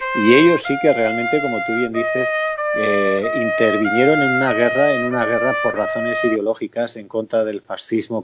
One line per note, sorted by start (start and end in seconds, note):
0.00 0.62 C5
0.63 1.91 F5
1.93 2.56 D#5
2.56 3.20 D5
3.22 3.84 D#5
3.84 4.46 F5
4.46 5.10 D#5
5.10 5.74 D5
5.74 6.36 D#5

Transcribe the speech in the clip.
Y ellos sí que realmente, como tú bien dices, eh, intervinieron en una guerra, en una guerra por razones ideológicas en contra del fascismo